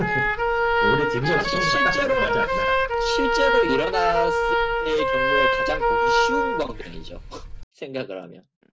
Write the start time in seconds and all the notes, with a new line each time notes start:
0.00 G#4
0.37 A#4
1.22 G#4
1.43 C#5
2.07 C5
2.28 A#4
2.46 C5
2.89 A#4
3.92 A4
4.13 A#4
4.97 C5
5.80 A#4